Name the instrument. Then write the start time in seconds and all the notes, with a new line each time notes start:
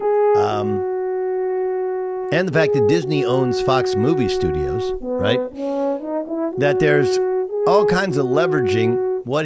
horn
0.00 G#4
0.50 F#4
2.51 G#4
3.00 F#4
5.00 B3
5.51 C#4
6.00 D#4
6.27 E4
6.51 F#4
7.48 G#4
7.99 F#4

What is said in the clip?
um, and the fact that Disney owns Fox Movie Studios, right? That there's all kinds of leveraging what